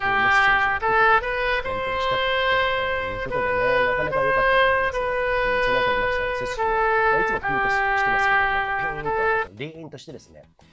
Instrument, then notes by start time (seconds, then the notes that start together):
oboe
0.00 G4
0.81 A4
1.21 B4
1.64 C5
3.30 B4
4.10 C5
4.92 B4
6.57 A4
7.42 G4
9.03 A4